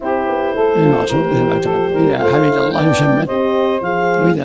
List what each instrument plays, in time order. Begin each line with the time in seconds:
0.00 tuba C4, horn E4, saxophone G4, clarinet C5
0.28 tuba B3
0.55 tuba A3, saxophone A4
0.82 horn F4
1.07 tuba E3, horn G4, saxophone A#4
1.64 tuba F3, saxophone A4
1.89 tuba G3, saxophone A#4
2.17 tuba A3, horn F4, saxophone C5, clarinet F5
2.47 horn E4
2.69 tuba B3, horn D4, saxophone D5, clarinet G5
3.25 tuba C4, horn G4, saxophone C5, clarinet D#5
3.80 tuba F3, horn G#4, clarinet F5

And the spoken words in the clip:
المقصود مثل ما أعتقد. إذا حمد الله يشمت وإذا